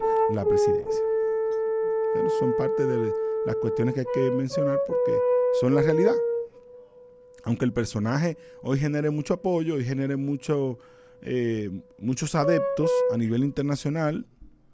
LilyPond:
\new Staff \with { instrumentName = "horn" } { \time 4/4 \tempo 4 = 145 a'4 gis'4 a'2~ | a'1~ | a'4.~ a'16 b'4 cis''4 b'16~ | b'4.~ b'16 ais'2 b'16~ |
b'1~ | b'1~ | b'1~ | b'2 cis''4 b'4 | }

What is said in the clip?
la presidencia. Pero son parte de las cuestiones que hay que mencionar porque son la realidad. Aunque el personaje hoy genere mucho apoyo y genere eh, muchos adeptos a nivel internacional